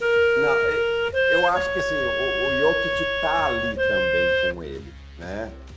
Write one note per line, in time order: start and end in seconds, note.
0.00 1.13 A#4
1.13 1.51 C5
1.53 3.77 C#5
3.77 4.53 C5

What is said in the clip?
Não, eu acho que assim, o, o Jokic tá ali também com ele, né?